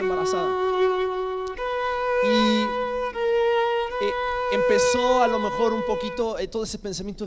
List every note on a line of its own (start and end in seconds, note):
0.00 1.56 F#4
1.57 3.12 B4
3.12 3.90 A#4
3.90 6.23 B4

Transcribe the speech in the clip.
embarazada. Y eh, empezó a lo mejor un poquito eh, todo ese pensamiento